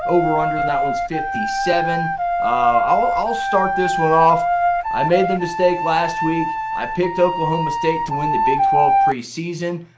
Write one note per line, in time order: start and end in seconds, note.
0.00 1.07 F5
1.11 2.17 G5
2.17 3.24 F5
3.24 4.28 G5
4.28 4.81 F5
4.83 5.10 A5
5.11 5.38 F5
5.38 6.99 A5
7.00 8.07 A#5
8.09 8.58 A5
8.58 9.12 G5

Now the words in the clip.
Over under that one's 57. Uh, I'll, I'll start this one off. I made the mistake last week. I picked Oklahoma State to win the Big 12 preseason.